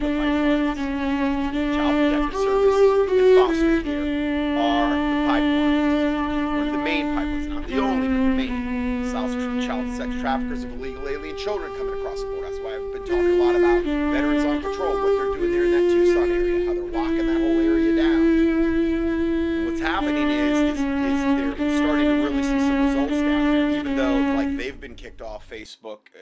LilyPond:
\new Staff \with { instrumentName = "viola" } { \time 4/4 \tempo 4 = 78 d'4 cis'4 d'4 g'4 | fis'8 e'8 d'2.~ | d'2 c'4 b4~ | b2 g'2~ |
g'4 f'4 d'4 g'4 | f'2 e'2~ | e'2 d'4 cis'4 | d'4 cis'4 d'4 cis'4 | }